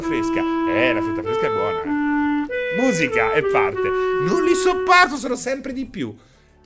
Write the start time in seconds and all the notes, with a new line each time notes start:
0.00 E4
1.23 A4
1.84 D4
2.48 B4
3.10 A4
3.40 G4
3.73 F#4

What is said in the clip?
fresca. Eh, la frutta fresca è buona, eh. Musica e parte. Non li sopporto, sono sempre di più.